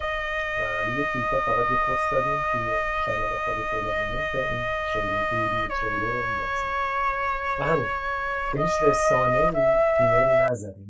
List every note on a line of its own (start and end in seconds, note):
0.00 5.69 D#5
5.69 8.55 C#5
8.56 9.51 D#5
9.53 10.48 E5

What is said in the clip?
و روی توییتر فقط یه پست دادیم تو channel خود Tale of که این تریلر debut trailer این بازیه. و همین به هیچ رسانه ای ایمیل نزدیم.